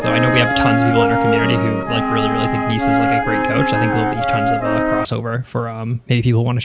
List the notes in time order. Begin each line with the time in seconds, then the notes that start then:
0.00 C4 D#4 G#4 D#5
0.46 C#4 F5
0.94 A#3 A#4
1.37 F#3 D#5
1.85 G#3 C4 G#4
2.76 C#4 F5
3.21 C4 D#4 G#5
3.46 C#4
3.70 D#4
3.90 F#5
4.15 C#4 F5
4.58 C4 D#4 D#5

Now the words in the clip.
Though I know we have tons of people in our community who like really, really think Neace is like a great coach. I think there'll be tons of uh, crossover for um, maybe people who want to